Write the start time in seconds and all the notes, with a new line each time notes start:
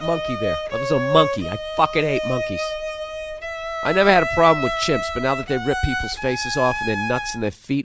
0.00 D#5
0.70 C#5
1.41 D#5
3.41 E5
5.47 F#5
6.16 G#5